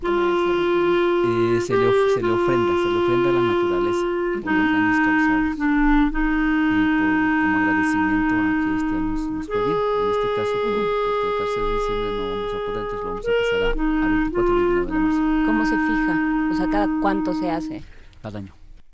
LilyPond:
\new Staff \with { instrumentName = "clarinet" } { \time 4/4 \tempo 4 = 108 f'2. g'4 | f'1 | dis'2 d'4 dis'4~ | dis'1~ |
dis'4 gis'2.~ | gis'2.~ gis'8. ais'16~ | ais'8. dis'4 f'4 dis'4~ dis'16~ | dis'1 | }